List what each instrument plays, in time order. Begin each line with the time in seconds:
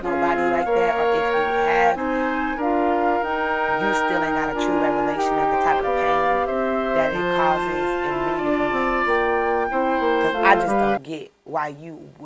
0.00 bassoon C#4, clarinet F4, oboe G#4, flute F5
0.33 bassoon C4
0.65 bassoon A#3, clarinet A#4, oboe C#5
1.32 flute G5
1.94 bassoon C4, clarinet D#4, oboe C5, flute G#5
2.56 bassoon D4, clarinet F4, oboe A#4, flute F5
3.21 bassoon D#4, clarinet D#4, flute G5
4.53 bassoon D4, clarinet F4, flute G#5
5.14 bassoon D#4, clarinet G4, flute G5
5.51 oboe C5
5.82 bassoon B3, oboe D5, flute F5
6.46 bassoon C4, oboe C5, flute E5
7.11 bassoon F3, clarinet F4, flute A5
7.77 bassoon F4
8.08 bassoon E4
8.37 bassoon D4, oboe D5
8.71 bassoon C4
9.05 bassoon A#3, flute G5
9.69 bassoon C4, clarinet E4, oboe C5
9.99 bassoon A#3
10.32 bassoon A3, clarinet F4, flute F5
10.65 bassoon G3, clarinet G4, oboe B4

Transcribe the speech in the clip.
nobody like that, or if you have, you still ain't got a true revelation of the type of pain that it causes in many different ways. Because I just don't get why you,